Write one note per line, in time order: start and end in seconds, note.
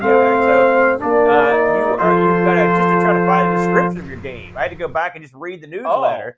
0.00 1.01 A3
0.00 0.98 C4
0.00 1.00 C5
0.00 0.98 F5
0.98 2.00 A#3
0.98 1.47 D4
0.98 2.00 A#4
0.98 1.98 D5
1.49 1.98 D#4
1.98 3.97 F3
1.98 3.95 F4
1.98 3.97 A4
1.98 3.95 C5